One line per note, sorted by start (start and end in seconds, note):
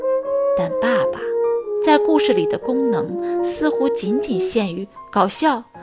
0.00 0.22 C5
0.22 0.68 C#5
0.68 1.16 C5
1.18 1.63 A#4
1.63 2.58 G#4
2.61 3.08 A#4
3.08 3.55 F4
3.57 4.02 A#4
4.02 4.26 G#4
4.29 4.53 F#4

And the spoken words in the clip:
但爸爸在故事里的功能似乎仅仅限于搞笑